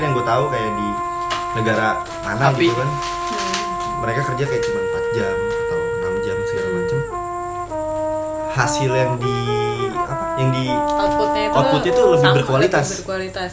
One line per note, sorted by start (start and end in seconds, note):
0.00 2.07 F4
2.07 2.65 E4
2.65 4.43 F4
4.44 7.10 A#4
7.10 7.68 F4
7.68 8.58 D#4
8.61 8.87 D4
8.87 9.17 D#4
9.21 9.46 G4
9.46 9.76 G#4
9.77 9.92 G4
9.93 10.07 F4
10.09 10.65 E4
10.65 11.84 D4
11.85 12.44 B3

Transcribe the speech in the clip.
yang gue tahu kayak di negara mana Tapi- gitu kan. Hmm. Mereka kerja kayak cuma 4 jam atau 6 jam segala Hmm. macem Hasil yang di apa? Yang di outputnya itu Output itu lebih sama, berkualitas. lebih berkualitas